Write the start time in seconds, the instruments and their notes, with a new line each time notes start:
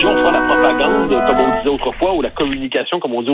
0.00 bassoon B2, clarinet D#4, oboe F#4, flute B4
0.55 bassoon B3
0.80 bassoon A3, clarinet C#4
1.04 bassoon G#3, clarinet B3, oboe B4
1.11 flute E5
1.35 oboe A4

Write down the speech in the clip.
dis, on fera la propagande, comme on disait autrefois, ou la communication, comme on dit